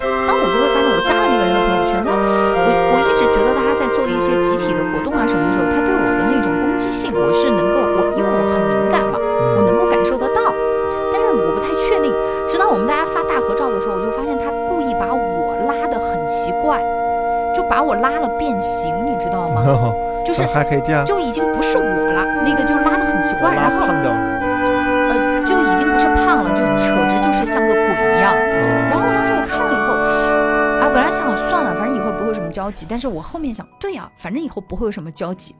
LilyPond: <<
  \new Staff \with { instrumentName = "flute" } { \time 4/4 \tempo 4 = 59 e''4 f''4 dis''8 f''8 c''4~ | c''4 ais'2 d''4 | dis''4 d''4 dis''2~ | dis''2 f''2~ |
f''1~ | f''4 g''2.~ | g''4 fis''4 e''8 fis''16 g''16 e''4~ | e''4 d''2. | }
  \new Staff \with { instrumentName = "oboe" } { \time 4/4 c''2 ais'2 | a'4 f'2 ais'4~ | ais'1~ | ais'1~ |
ais'1~ | ais'1 | b'4 fis'4 b'4 a'4~ | a'8 g'8 fis'2. | }
  \new Staff \with { instrumentName = "clarinet" } { \time 4/4 g'4 f'4 g'2 | f'8 dis'8 d'2 f'4 | g'4 gis'8 f'8 g'2~ | g'2 d'2~ |
d'1~ | d'4 dis'2 e'4 | d'2.~ d'8 b8 | cis'4 a2. | }
  \new Staff \with { instrumentName = "bassoon" } { \time 4/4 c'8 ais8 a4 g8 f8 dis4 | f4 ais,2 ais8 gis8 | g4 ais4 dis2~ | dis2 ais2~ |
ais1~ | ais4 dis4 d'4 cis'4 | b4 a4 g4 a4 | a,4 d2. | }
>>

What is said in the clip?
当我就会发现，我加了那个人的朋友圈，但我我一直觉得大家在做一些集体的活动啊什么的时候，他对我的那种攻击性，我是能够我因为我很敏感嘛，我能够感受得到，但是我不太确定。直到我们大家发大合照的时候，我就发现他故意把我拉的很奇怪，就把我拉了变形，你知道吗？就是还可以这样，就已经不是我了，那个就拉的很奇怪，然后胖掉是吗？呃，就已经不是胖了，就扯直，就是像个鬼一样。然后我当时我看了以后，啊，本来想算了，反正以后不会有什么交集。但是我后面想，对呀，反正以后不会有什么交集。